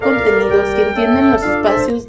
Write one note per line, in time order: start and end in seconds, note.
0.00 0.22 A#3
0.00 0.95 A#4
0.00 0.96 D5
0.00 0.48 F5
0.23 0.47 A3
0.49 0.94 G3
0.49 1.41 G5
0.94 1.41 C#4
0.94 1.90 A4
0.94 1.43 E5
1.41 1.89 D4
1.41 1.67 D5
1.41 1.65 F5
1.65 1.90 C5
1.65 1.89 E5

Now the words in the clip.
contenidos que entienden los espacios